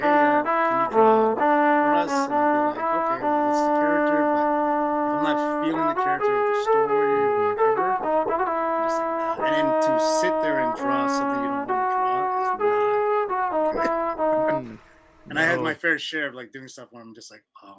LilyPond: \new Staff \with { instrumentName = "trombone" } { \time 4/4 \tempo 4 = 131 d'4 e'4 a4 d'4~ | d'8 cis'8 d'4 e'4 d'4~ | d'1~ | d'8 e'8 fis'8 gis'4 a'8 gis'4~ |
gis'8 a'8 fis'8 dis'8 e'16 fis'16 e'4.~ | e'8 dis'2. cis'8~ | cis'4. fis'2 gis'8~ | gis'4 fis'8 dis'8 e'4 dis'4 | }